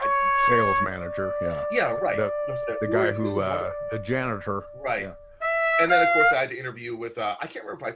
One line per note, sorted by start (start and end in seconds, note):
0.00 0.88 C#5
0.88 5.40 D5
5.40 5.86 E5
5.89 6.34 F5